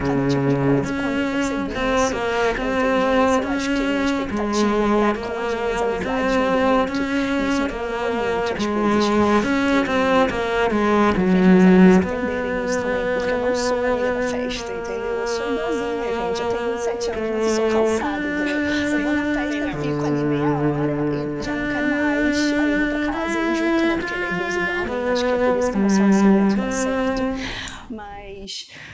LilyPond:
\new Staff \with { instrumentName = "cello" } { \time 4/4 \tempo 4 = 70 cis4 cis'4 c'8 ais8 c'4 | cis'4 gis4 ais4 c'4 | cis'4 ais4 gis4 cis'8 c'8 | ais8 gis8 fis4 b2~ |
b4 ais2. | a4 d'2 d4~ | d4 d'2 e'4 | f'4 b4 g4 c'4 | }